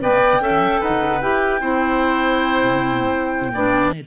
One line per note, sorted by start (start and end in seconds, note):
0.00 0.39 B3
0.00 0.40 B4
0.00 0.42 D5
0.00 0.83 G5
0.39 0.80 C#4
0.39 1.21 A4
0.39 0.80 E5
0.80 1.21 D#4
0.80 1.60 B4
0.80 1.21 F#5
1.21 1.60 E4
1.21 1.61 G4
1.21 3.93 G5
1.60 3.52 C4
1.60 3.52 E4
1.60 3.51 C5
3.54 3.93 B3
3.54 3.93 D4
3.54 3.93 D5